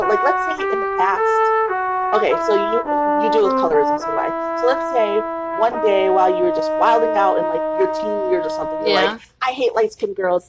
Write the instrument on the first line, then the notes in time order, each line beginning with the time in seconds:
trombone
0.01 F#4
0.58 G4
1.16 A4
1.69 F#4
2.30 E4
2.85 D4
3.42 C4
3.72 D4
4.00 E4
5.73 D#4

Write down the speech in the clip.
Like let's say in the past. Okay, so you you deal with colorism, so do I. So let's say one day while you were just wilding out in like your teen years or something, you're Yeah. like, I hate light skinned girls.